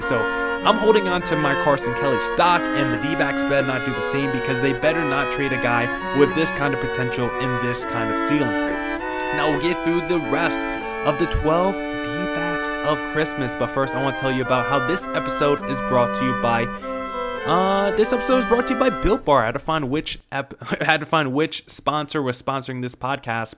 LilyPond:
<<
  \new Staff \with { instrumentName = "oboe" } { \time 4/4 \tempo 4 = 100 ais'2 c''4 cis''4 | dis''4 f''2 fis''4 | gis''2 ais''8 gis''8 fis''4 | d''4 e''4 fis''8 g''8 a''4 |
g''2. fis''4~ | fis''2. g''4 | f''4 e''4 d''2 | e''4 fis''4 g''4 e''4 | }
  \new Staff \with { instrumentName = "oboe" } { \time 4/4 f'4 ais'4 a'4 ais'4 | gis'2 cis''2 | dis''4 cis''2. | b'4 a'2 b'4~ |
b'4 a'4 cis''4 d''4~ | d''2. ais'8 c''8 | d''4 c''4 b'2 | c''2 d''4. c''8 | }
  \new Staff \with { instrumentName = "cello" } { \time 4/4 cis'2 f'2 | dis'4 cis'4 gis'4 fis'4~ | fis'4 f'4 fis'8 f'8 fis'4~ | fis'4 e'4 d'8 e'8 fis'4 |
e'2 a'2~ | a'2. g'4~ | g'1~ | g'4 a'4 g'2 | }
  \new Staff \with { instrumentName = "bassoon" } { \time 4/4 ais4 fis4 f4 ais4 | c'4 cis'4. b8 ais4 | b4 cis'4 fis4 ais4 | b4 cis'4 d'4 dis'4 |
e'4 cis'4 a4 d'4~ | d'2. dis'4 | b4 c'4 g2 | c'8 b8 a4 b8 g8 c'4 | }
>>